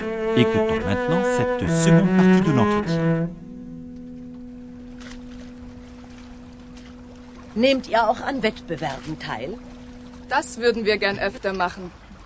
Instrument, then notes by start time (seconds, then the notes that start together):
cello
0.00 A3
0.81 B3
1.66 E3
2.03 F#3
2.42 G#3
2.85 E3
3.25 B3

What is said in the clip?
Écoutons maintenant cette seconde partie de l'entretien. Nehmt ihr auch an Wettbewerben teil? Das würden wir gern öfter machen.